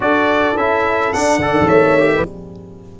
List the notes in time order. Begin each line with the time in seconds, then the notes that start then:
0.00 D4 F#4 A4 D5
0.54 C#4 E4 E5
1.13 D4 F#5
1.41 A4 D5
1.67 A3 C#5 E5
1.99 G4
2.15 B4